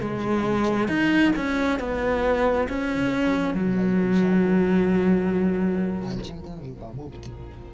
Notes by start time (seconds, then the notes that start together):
0.00 G#3
0.87 D#4
1.36 C#4
1.79 B3
2.68 C#4
3.54 F#3